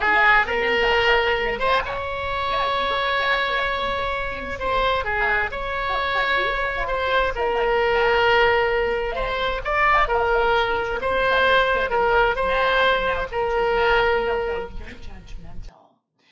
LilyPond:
\new Staff \with { instrumentName = "oboe" } { \time 4/4 \tempo 4 = 131 gis'4 ais'2~ ais'8 c''8 | cis''1~ | cis''2 c''4 gis'4 | cis''2. c''4 |
ais'1 | c''4 d''4 ais'2 | c''2 ais'4 c''4~ | c''4 ais'2. | }